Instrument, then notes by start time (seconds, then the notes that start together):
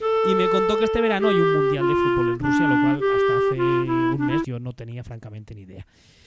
clarinet
0.00 A4
1.18 G4
1.77 F4
2.40 D4
2.98 G4
3.55 F4
3.85 E4
4.16 D4
4.29 E4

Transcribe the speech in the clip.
Y me contó que este verano hay un mundial de fútbol en Rusia, lo cual hasta hace un mes yo no tenía francamente ni idea.